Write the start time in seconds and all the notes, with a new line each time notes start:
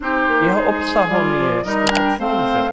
0.00 C4 D#4 G4 C5
0.27 A#3
0.53 G#3 G#4
1.07 G3 F4 D5
1.38 F3
1.63 G3 D#4 A#4 D#5
1.89 D4 G5
2.18 A3 C4 C5 F5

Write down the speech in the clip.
Jeho obsahom je skutočnosť, že